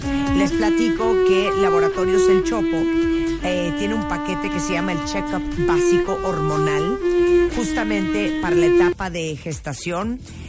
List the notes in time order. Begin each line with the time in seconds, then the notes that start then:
0.02 C#4
0.50 E4
0.98 F#4
1.44 G4
1.94 F#4
2.42 E4
3.40 D4
5.57 F4
6.05 G4
7.01 F4
7.50 D#4
8.46 F4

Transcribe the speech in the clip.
les platico que Laboratorios El Chopo eh, tiene un paquete que se llama el Checkup Básico Hormonal, justamente para la etapa de gestación,